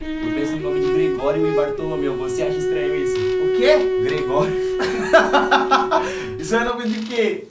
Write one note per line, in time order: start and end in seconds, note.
0.01 0.59 D#4
0.59 1.18 F#4
1.18 1.77 G#4
1.77 6.67 F#4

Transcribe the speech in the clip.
Eu penso no nome de Gregório e Bartolomeu. Você acha estranho isso? O quê? Gregório. Isso é nome de quê?